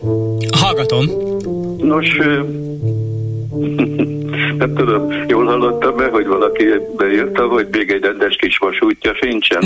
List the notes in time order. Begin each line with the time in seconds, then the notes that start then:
0.01 A2
0.69 A3
1.07 G3
1.45 F3
1.77 E3
2.11 D3
2.80 A2
3.51 D3
4.94 D4
5.64 A#3
6.34 A3
7.03 G3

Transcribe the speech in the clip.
Hallgatom. Nos, nem tudom, jól hallottam be, hogy valaki beírta, hogy még egy rendes kis vasútja sincsen.